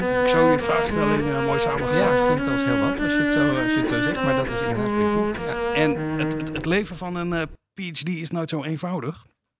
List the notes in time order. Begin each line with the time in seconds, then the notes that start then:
0.00 B3
0.59 A#3
0.90 G#3
1.19 A#3
1.79 B3
2.37 C#4
2.98 D4
3.55 D#4
3.90 D4
4.15 C4
4.47 A#3
4.75 G#3
5.37 A#3
5.95 D#3